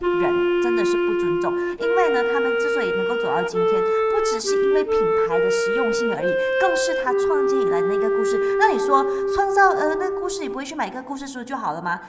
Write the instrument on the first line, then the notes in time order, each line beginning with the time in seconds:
clarinet
0.01 F4
1.78 A#4
3.52 A4
4.44 G4
4.84 A4
5.29 A#4
6.18 C5
7.06 G4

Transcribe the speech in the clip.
人真的是不尊重，因为呢，他们之所以能够走到今天，不只是因为品牌的实用性而已，更是他创建以来那个故事。那你说创造呃那个故事，你不会去买一个故事书就好了吗？